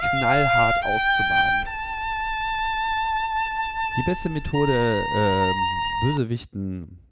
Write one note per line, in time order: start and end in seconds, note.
0.00 0.82 F5
0.82 1.64 G5
1.66 4.53 A5
4.53 6.17 A#5